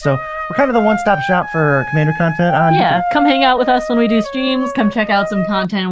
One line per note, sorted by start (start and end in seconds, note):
0.01 0.71 D#5
0.71 1.05 F5
1.05 1.41 G5
1.41 2.47 G#5
2.47 2.81 G5
2.81 3.52 F5
3.53 4.23 D#5
4.23 4.94 C#5
4.95 5.65 D#5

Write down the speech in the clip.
So we're kind of the one stop shop for Commander content on Yeah, YouTube. come hang out with us when we do streams. Come check out some content.